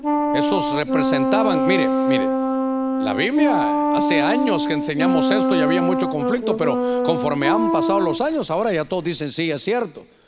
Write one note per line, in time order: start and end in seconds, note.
0.00 0.82 D4
0.83 3.29 C4
3.29 4.93 D4
4.93 6.15 C4
6.15 6.35 B3
6.38 6.57 A3
6.57 7.37 B3
7.37 8.20 E4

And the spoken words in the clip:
Esos representaban, mire, mire, la Biblia, hace años que enseñamos esto y había mucho conflicto, pero conforme han pasado los años, ahora ya todos dicen, sí, es cierto.